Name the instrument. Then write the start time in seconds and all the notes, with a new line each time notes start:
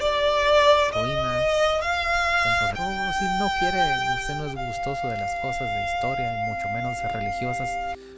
violin
0.00 D5
0.91 D#5
1.81 F5
2.75 G5
4.55 F5